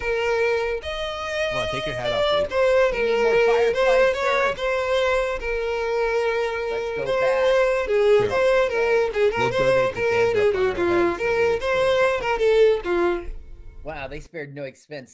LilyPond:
\new Staff \with { instrumentName = "violin" } { \time 4/4 \tempo 4 = 145 ais'2 dis''2~ | dis''4 d''4 c''4 ais'4~ | ais'4 c''4 cis''4 c''4~ | c''4 ais'2.~ |
ais'4 c''2 gis'4 | c''4 ais'4 gis'8 ais'8 c''4 | ais'4 gis'8 fis'8 f'4 ais'4 | c''4. ais'8 a'4 f'4 | }